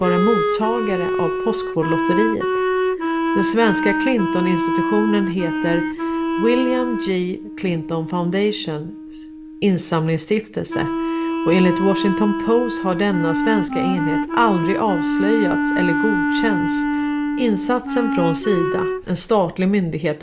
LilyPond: \new Staff \with { instrumentName = "clarinet" } { \time 4/4 \tempo 4 = 101 gis'4 fis'2 e'4 | fis'4 e'4 dis'4 e'4~ | e'4 dis'4 e'2 | dis'1~ |
dis'2 e'2~ | e'2 d'4 c'8 d'8 | e'4 d'2.~ | d'2 cis'4 fis'4 | }